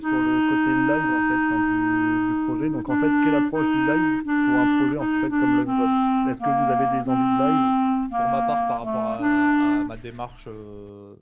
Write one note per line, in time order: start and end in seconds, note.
0.00 2.82 D#4
2.86 3.51 D4
3.51 4.22 D#4
4.24 4.95 D4
4.96 5.28 D#4
5.28 5.64 D4
5.64 6.34 C4
6.39 7.04 A#3
7.04 8.09 C4
8.09 8.79 A#3
8.82 9.17 A3
9.19 9.89 D4